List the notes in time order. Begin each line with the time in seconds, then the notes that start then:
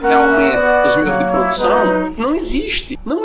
0.00 A#3 C#4 F#4 F#5
0.30 E5
0.52 B3 D5
1.04 F#3 A#3 C#5
1.31 E4
1.56 G#3 B3 D#4 B4
1.82 F#3 D#4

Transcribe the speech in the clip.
realmente os meios de produção, não existe. Não